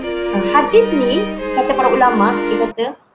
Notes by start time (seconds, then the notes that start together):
0.00 A#3 F4 A#4 D5
0.35 G#3
0.67 G3 D#4 D#5
1.37 G#3 G#4 C5
1.72 G4
2.02 D4 F4 A#4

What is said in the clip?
Uh, hadis ni kata para ulama dia kata